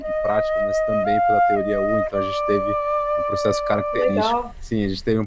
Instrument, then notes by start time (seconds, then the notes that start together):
flute
0.00 D#5
1.04 F5
1.56 D#5
2.11 D5